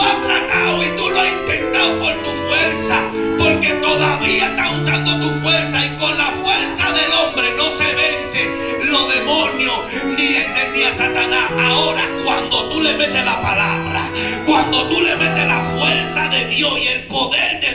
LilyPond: <<
  \new Staff \with { instrumentName = "violin" } { \time 4/4 \tempo 4 = 115 c''4. d''8 e''4 c''4 | d''4 cis''4 a'4 d''4 | e''4 fis''2. | a''4 g''4 fis''4 d''4 |
cis''4 dis''4 e''4 fis''4 | e''4 dis''4 b'4 cis''4 | dis''4 e''4 g''4 fis''4~ | fis''8 e''2.~ e''8 | }
  \new Staff \with { instrumentName = "viola" } { \time 4/4 g'4 a'8 b'8 c''4 e'4 | b'4 a'4 e'4 fis'4 | a'1~ | a'4 d''4 cis''4. b'8~ |
b'8 ais'8 b'2 ais'4 | gis'4 fis'4 gis'4 ais'4 | b'1 | a'4 g'2. | }
  \new Staff \with { instrumentName = "clarinet" } { \time 4/4 e'4 f'4 g'4 a'4 | e'2 cis'4 d'4~ | d'8 cis'8 d'2~ d'8 e'8 | fis'8 e'8 d'8 e'8 fis'2 |
e'4 fis'4 gis'4 cis'4 | b8 cis'8 dis'4 e'2 | fis'4 b4 e'2 | dis'4 b2. | }
  \new Staff \with { instrumentName = "double bass" } { \time 4/4 c'4 f4 c'4 b8 a8 | gis4 a4. g8 fis8 d8 | a4 d2. | d'8 cis'8 b4 ais4 b4 |
cis'4 b8 a8 gis4 fis4 | gis8 ais8 b4 e4 cis'4 | b8 a8 g8 fis8 e4 b4 | b,4 e2. | }
>>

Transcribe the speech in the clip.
has tratado y tú lo has intentado por tu fuerza. Porque todavía estás usando tu fuerza y con la fuerza del hombre no se vence los demonios ni, ni a Satanás. Ahora, cuando tú le metes la palabra, cuando tú le metes la fuerza de Dios y el poder de